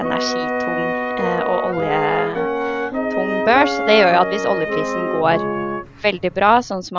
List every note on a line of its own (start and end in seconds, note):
0.00 1.16 B3
0.00 1.77 F#4
0.00 2.34 B4
0.00 1.72 D#5
1.16 1.75 A#3
1.72 2.33 G#3
1.72 2.34 G#4
1.72 2.30 F5
2.33 2.91 A#3
2.33 2.92 C#4
2.33 2.93 A#4
2.33 2.92 F#5
2.91 3.49 C4
2.91 3.50 D#4
2.91 4.10 G#4
2.91 3.51 D#5
3.51 4.67 C#4
3.51 4.08 C#4
3.51 4.10 F5
4.08 4.65 F#3
4.08 4.68 A#4
4.08 5.27 D#5
4.65 5.23 G#3
4.65 5.25 C4
4.65 4.95 G#4
4.95 5.24 F#4
5.23 5.81 C#3
5.23 5.83 G#3
5.23 5.87 F4
5.23 5.87 C#5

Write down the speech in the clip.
energitung eh, og oljetung børs. Så det gjør jo at hvis oljeprisen går veldig bra, sånn som